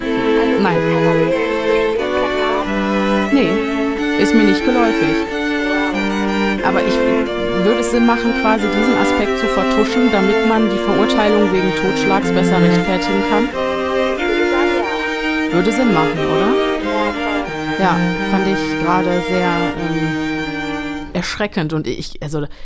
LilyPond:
<<
  \new Staff \with { instrumentName = "violin" } { \time 4/4 \tempo 4 = 91 a'4 b'4 c''4 d''4 | e''2 fis''4 g''4 | fis''4 g''16 fis''16 g''8 c''4 d''4 | g''4 f''4 e''4 f''4 |
d''4. g''4 f''4.~ | f''8 dis''4 f''4 g''4 f''8~ | f''8 dis''4 f''4 g''4.~ | g''4 f''4 g''2 | }
  \new Staff \with { instrumentName = "violin" } { \time 4/4 e'4 gis'4 a'4 fis'4 | b'4 a'2.~ | a'4 ais'4 f'2~ | f'4 g'2 a'4 |
f'4 ais'4. a'4 ais'8~ | ais'8 c''4 ais'2~ ais'8 | gis'8 g'4 c''8 ais'2~ | ais'1 | }
  \new Staff \with { instrumentName = "viola" } { \time 4/4 c'4 e'2 d'4~ | d'4 cis'4 d'4 e'4 | d'2 c'4 ais4~ | ais8 c'8 d'4 c'2 |
ais8 c'8 d'8 dis'8 c'4 dis'8 d'8~ | d'8 g'4 f'4 dis'4 d'8~ | d'8 dis'4. d'8 dis'4.~ | dis'4. d'8 dis'4 d'4 | }
  \new Staff \with { instrumentName = "cello" } { \time 4/4 a4 e4 a4 b8 a8 | g4 a4 d'4 cis'4 | d'4 g4 a4 ais4~ | ais4 b4 c'4 a4 |
ais4. dis4 f4 ais8~ | ais8 c'4 d'4 dis'4 ais8~ | ais8 c'8 ais8 gis8 ais8 dis8 f8 g8 | dis4 ais4 dis2 | }
>>